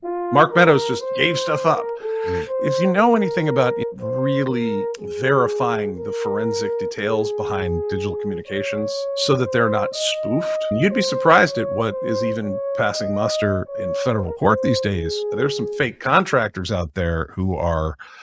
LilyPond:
\new Staff \with { instrumentName = "horn" } { \time 4/4 \tempo 4 = 121 f'4 ais'4 c''4. ais'8 | a'4 c''4 ais'2 | c''4 ais'4 gis'2 | ais'2 gis'2~ |
gis'4 cis''2 c''4 | dis''2 c''4 cis''4 | c''4 cis''4 dis''4. cis''8~ | cis''8 c''16 ais'16 c''4 gis'2 | }